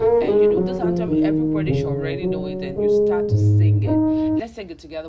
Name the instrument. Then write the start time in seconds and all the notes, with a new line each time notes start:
tuba
0.00 A#3
0.26 G#3
0.56 F#3
0.82 F3
1.07 D#3
1.68 C#3
2.21 F#3
2.76 G#3
3.29 G#2
3.86 D#4